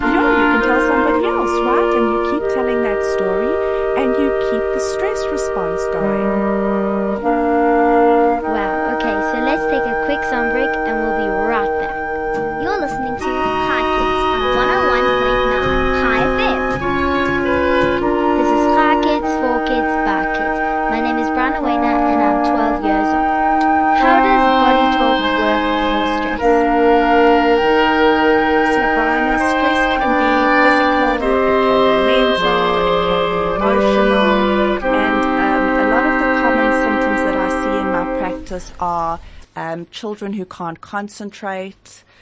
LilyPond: <<
  \new Staff \with { instrumentName = "flute" } { \time 4/4 \tempo 4 = 50 ais'8 c''8 d''4 dis''2~ | dis''2 f''4 g''4~ | g''2. ais''4 | gis''2. ais''4 |
g''2 gis''4 g''4~ | g''4 gis''4 f''4 g''4~ | g''2 dis''4 d''4~ | d''4 c''2. | }
  \new Staff \with { instrumentName = "oboe" } { \time 4/4 f'4 ais'2.~ | ais'1~ | ais'2. dis''4~ | dis''2 cis''8 b'8 ais'4~ |
ais'1 | c''2 ais'2~ | ais'8 c''8 d''4 c''2 | b'4 g'2. | }
  \new Staff \with { instrumentName = "clarinet" } { \time 4/4 d'8 dis'8 f'4 g'2~ | g'2 d'4 dis'4~ | dis'2. fis'4~ | fis'2 f'2 |
dis'2 ais4 dis'4~ | dis'2 d'4 dis'4~ | dis'4 d'4 g'4 gis'4 | g'8 f'8 dis'2. | }
  \new Staff \with { instrumentName = "bassoon" } { \time 4/4 ais2 dis2~ | dis4 g4 ais4 dis'4 | dis2. dis'4 | b4 c'4 cis'4 d'4 |
dis'2 d'4 dis'4 | c'4 gis4 ais4 dis4 | dis'4 b4 c'4 f4 | g4 c'2. | }
>>